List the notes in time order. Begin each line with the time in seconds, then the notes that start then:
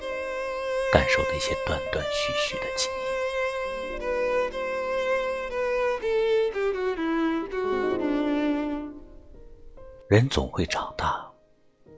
0.00 C5
1.99 D5
2.49 C5
4.00 B4
4.51 C5
5.50 B4
6.01 A4
6.53 G4
6.74 F#4
6.96 E4
7.51 F#4
7.99 D4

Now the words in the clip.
感受那些断断续续的记忆。人总会长大，